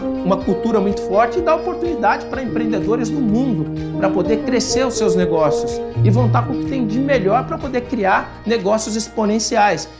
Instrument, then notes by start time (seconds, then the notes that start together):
tuba
0.00 C4
0.47 A#3
2.47 D#3
3.93 D#4
4.23 D4
4.42 C4
4.69 A#3
4.95 A3
5.44 A#3
5.95 A#2
6.44 D#3